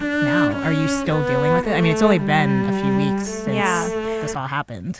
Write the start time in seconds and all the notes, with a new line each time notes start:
0.00 D4
0.52 C#4
1.10 B3
1.64 A3
2.17 G3
3.26 A3